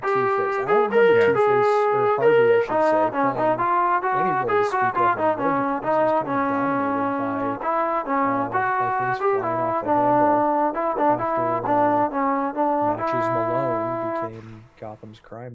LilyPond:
\new Staff \with { instrumentName = "trombone" } { \time 4/4 \tempo 4 = 134 g'4. gis'8 ais'4 gis'4~ | gis'4 ais'4 dis'4 cis'8 dis'8 | f'4 fis'4 gis'8 fis'8 f'8 dis'8 | cis'4 dis'4 cis'2~ |
cis'4 e'4 cis'4 fis'4~ | fis'8 g'8 e'4 d'2 | e'8 d'8 e'4 d'4 cis'4 | d'4 e'2. | }